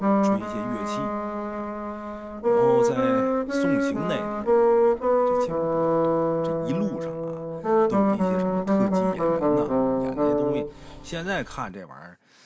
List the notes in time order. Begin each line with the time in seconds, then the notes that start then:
0.00 G3
0.39 G#3
2.42 A#3
2.94 C4
3.47 C#4
3.93 G#3
4.44 A#3
5.00 B3
5.47 E3
7.62 A3
7.91 G3
8.17 F#3
8.65 G3
8.90 F#3
9.17 E3
9.39 D3
9.67 C3
10.14 D3